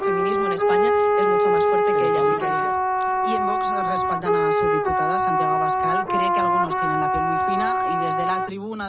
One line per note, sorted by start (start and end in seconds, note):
0.00 0.58 G4
0.58 2.40 G#4
2.40 4.22 F#4
4.25 4.84 G#4
4.84 6.06 F#4
6.07 6.67 F4
6.68 8.50 F#4